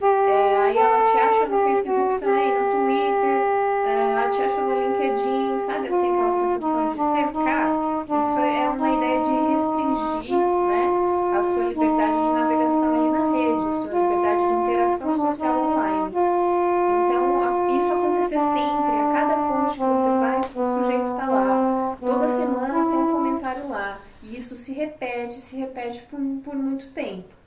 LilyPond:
\new Staff \with { instrumentName = "saxophone" } { \time 4/4 \tempo 4 = 82 g'4 a'4 g'8 fis'8 g'4~ | g'1 | f'4 dis'8 d'8 dis'4 d'4 | dis'2 f'2 |
dis'2. f'4~ | f'8 dis'16 d'16 dis'4 f'2~ | f'4 d'2 c'4 | b4 c'4 b4 e'4 | }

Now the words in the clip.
É, aí ela te acha no Facebook também, no Twitter, é, ela te acha no LinkedIn, sabe assim, aquela sensação de cercar. Isso é uma ideia de restringir, né? A sua liberdade de navegação ali na rede, sua liberdade de interação social online. Então, isso acontecer sempre, a cada post que você faz, o sujeito está lá. Toda semana tem um comentário lá. E isso se repete, se repete por, por muito tempo.